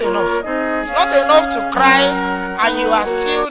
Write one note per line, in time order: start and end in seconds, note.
0.00 0.43 A#3
0.00 0.43 F4
0.00 0.44 A#4
0.00 0.41 C#5
0.41 0.85 C4
0.41 0.86 D#4
0.41 1.74 G#4
0.41 0.85 D#5
0.85 1.28 C#4
0.85 2.60 C#4
0.85 1.72 F5
1.30 1.73 C#3
1.72 2.60 F#3
1.72 2.60 A#4
1.72 3.45 F#5
2.60 3.03 B3
2.60 3.03 D#4
2.60 3.03 B4
3.03 3.45 A#3
3.03 3.45 F#4
3.03 3.45 C#5